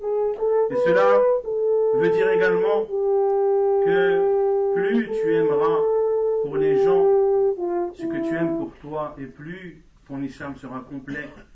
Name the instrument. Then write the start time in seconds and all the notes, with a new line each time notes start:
horn
0.00 G#4
0.38 A4
0.70 B4
1.44 A4
2.88 G4
5.06 A4
6.51 G4
7.56 F4
7.98 E4